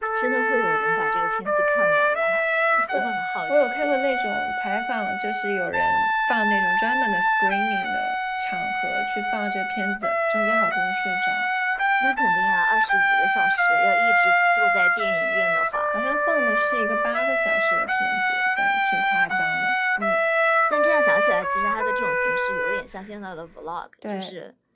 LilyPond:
\new Staff \with { instrumentName = "trumpet" } { \time 4/4 \tempo 4 = 84 a'2 d''4 e''4 | fis''1 | a''2~ a''8 g''8 fis''4~ | fis''2 e''4 fis''4~ |
fis''8 g''8 a''4 g''4 f''4~ | f''4 e''4 d''2 | e''4 fis''4 g''4 fis''4 | e''4 d''4 cis''8 b'4. | }